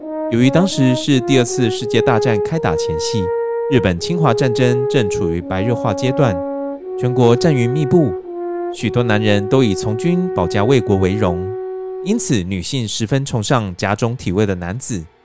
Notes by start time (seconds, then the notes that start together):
0.00 D#4
0.37 C#4
0.69 D#4
1.11 F4
1.46 F#4
1.79 G#4
2.53 A#4
3.98 G#4
5.39 C#4
6.80 F#4
8.23 F4
8.79 F#4